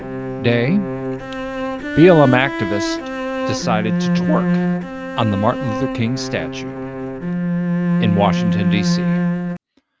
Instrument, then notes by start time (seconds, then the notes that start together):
cello
0.00 C3
1.19 C4
1.82 D4
2.40 E4
2.99 C4
3.61 F3
4.82 C4
6.01 C3
7.21 F3